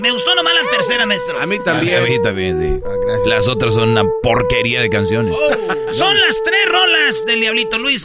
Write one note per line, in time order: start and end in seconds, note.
0.00 1.86 B4
1.89 2.33 A#4
2.33 2.80 F#4
2.82 3.52 B4
3.52 4.22 A4
4.22 4.69 B4
4.70 7.95 A4